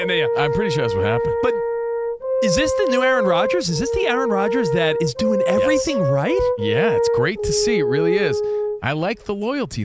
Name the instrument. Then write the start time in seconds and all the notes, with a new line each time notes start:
horn
0.00 A#4
2.20 C5
3.68 A#4
5.15 C5
5.86 C#5
6.23 B4
6.57 A#4
7.35 G#4